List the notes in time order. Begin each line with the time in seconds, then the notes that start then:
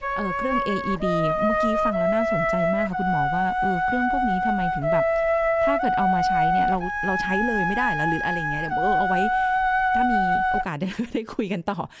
0.01 C#5
0.99 D#5
1.91 E5
2.91 F#5
4.81 E5
5.78 F#5
6.79 G#5
8.68 F#5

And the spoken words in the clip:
เออเครื่อง AED เมื่อกี้ฟังแล้วน่าสนใจมากค่ะคุณหมอว่าเออเครื่องพวกนี้ทำไมถึงแบบถ้าเกิดเอามาใช้เนี่ยเราเราใช้เลยไม่ได้เหรอหรืออะไรเงี้ยเดี๋ยวเออเอาไว้ถ้ามีโอกาสได้ได้คุยกันต่อ